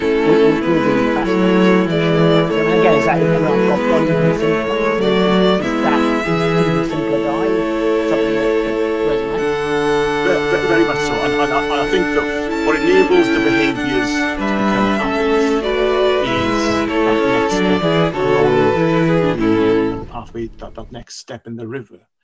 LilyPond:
<<
  \new Staff \with { instrumentName = "violin" } { \time 4/4 \tempo 4 = 96 a'4 b'4 cis''4 d''4 | cis''4 b'2 cis''4 | d''4 e''2 cis''4~ | cis''2. fis''4~ |
fis''1 | a''4 g''4 fis''4 e''4~ | e''4 d''4 e''4 cis''4 | d''4 cis''8 b'4. a'4 | }
  \new Staff \with { instrumentName = "violin" } { \time 4/4 e'1~ | e'1 | fis'4 e'4 gis'4 a'4~ | a'1~ |
a'1~ | a'2. b'4 | a'4 b'2 a'4~ | a'8 gis'8 a'4. gis'8 e'4 | }
  \new Staff \with { instrumentName = "viola" } { \time 4/4 cis'4 b4 a4 gis4 | a4 gis8 a8 b8 gis8 a4~ | a4 b4 e'2~ | e'2. d'4~ |
d'1 | e'8 d'8 e'4 d'2 | cis'4 fis'4 e'2 | d'8 e'8 fis'4 e'8. d'16 cis'4 | }
  \new Staff \with { instrumentName = "cello" } { \time 4/4 a4 gis4 fis4 e4 | a4 e8 fis8 gis8 e8 a8 gis8 | fis4 gis4 e4 a4~ | a2. d4~ |
d2. d'4 | cis'2 d'4 g4 | a2 gis4 a8 cis'8 | fis8 e8 d4 e4 a,4 | }
>>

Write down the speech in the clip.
which, which would have been fascinating i'm sure. But i mean again is that i mean i've I've got even simpler but it, it, is that even simpler dive something that that resonates? Very much so. And, and, I, and I think that what enables the behaviors to become habits is that next step along the uh, the pathway that, that next step in the river,